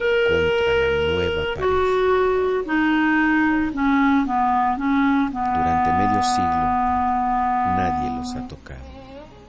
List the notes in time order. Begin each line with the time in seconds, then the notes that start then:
0.00 A#4
1.58 F#4
2.65 D#4
3.73 C#4
4.26 B3
4.77 C#4
5.31 B3